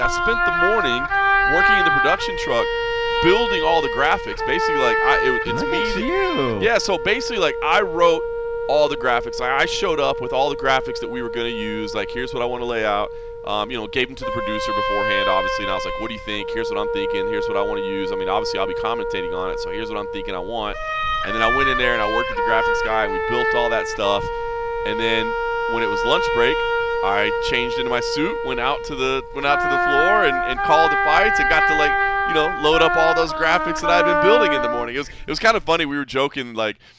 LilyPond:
\new Staff \with { instrumentName = "oboe" } { \time 4/4 \tempo 4 = 55 f'4 g'4 ais'2 | a'4 ais'8 c''8 ais'2~ | ais'1~ | ais'4 c''2 ais'4~ |
ais'2. dis''8 d''8 | c''8 ais'8 a'4 ais'2~ | ais'2. f'4 | g'2 f'8 dis'8 d'4 | }